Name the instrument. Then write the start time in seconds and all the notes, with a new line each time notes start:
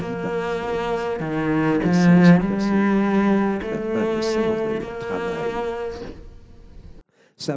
cello
0.00 A#3
1.19 D#3
1.83 F3
2.41 G3
3.62 A3
4.81 A#3